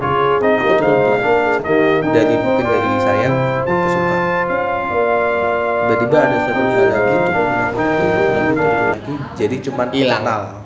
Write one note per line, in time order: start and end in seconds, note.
0.00 0.40 C#3
0.00 0.41 F4
0.00 0.60 G#4
0.00 0.41 C#5
0.40 0.61 C4
0.40 1.21 D#4
0.40 0.81 D#5
0.60 0.81 A#3
0.60 0.80 G4
0.80 1.22 G#3
0.80 1.21 C5
0.80 1.63 F5
1.21 1.64 A#3
1.21 1.61 D4
1.21 1.43 A#4
1.43 1.63 G#4
1.63 2.02 D#3
1.63 2.04 A#3
1.63 2.03 G4
1.63 2.02 D#5
2.02 2.22 D#4
2.02 2.64 D#4
2.02 2.43 A#4
2.02 3.65 G5
2.22 2.41 D4
2.41 2.62 C4
2.41 2.60 C5
2.60 2.84 A#3
2.60 3.25 F4
2.60 2.81 D5
2.83 3.23 C4
2.83 4.87 C5
3.23 3.64 C3
3.23 3.68 E4
3.65 4.48 F3
3.65 6.10 F4
3.65 4.47 A5
4.48 4.89 C#4
4.48 6.11 F5
4.89 6.10 A#3
4.89 6.52 D5
6.10 6.51 B3
6.10 6.50 D4
6.10 6.93 G5
6.53 6.74 C4
6.53 7.31 D#4
6.53 6.94 G4
6.75 6.92 G3
6.92 7.12 G#3
6.92 7.34 C5
6.92 7.75 F5
7.14 7.34 F3
7.31 7.76 A#3
7.31 7.72 D4
7.31 8.77 A#4
7.76 7.97 D#3
7.76 8.56 D#4
7.76 8.55 G5
7.97 8.15 F3
8.15 8.36 G3
8.37 8.58 D#3
8.55 8.94 A#3
8.55 8.94 D4
8.55 8.94 F5
8.77 8.94 G#4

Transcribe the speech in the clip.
aku turun pelan dari mungkin dari sayang ke suka tiba-tiba ada satu hal lagi turun lagi turun lagi turun lagi jadi cuman Hilang.